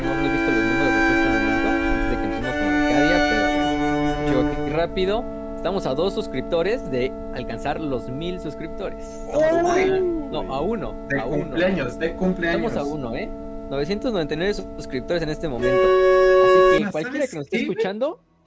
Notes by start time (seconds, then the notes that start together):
0.00 C#4 E4 A4 G5
2.41 D4 F#5
3.64 D3
4.79 A3 C#4 E5
15.59 F#4 C#5